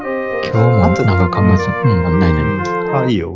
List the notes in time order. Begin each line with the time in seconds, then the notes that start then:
0.00 C4 G4 C5 D#5
0.30 A#3
0.52 A3 C4 F5
0.84 G3
1.06 F3 F4 A#4
1.33 A4 D#5
1.55 A#3 A#4 D5
1.83 C5
2.07 D#3 G4
2.58 F3 F4 A4
2.87 D#4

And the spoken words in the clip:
今日もなんか考えてた。うん、ないない。うん。あ、いいよ。